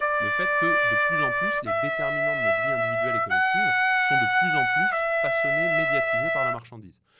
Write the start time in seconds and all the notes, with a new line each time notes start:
0.00 D5
1.66 E5
3.29 F#5
4.92 E5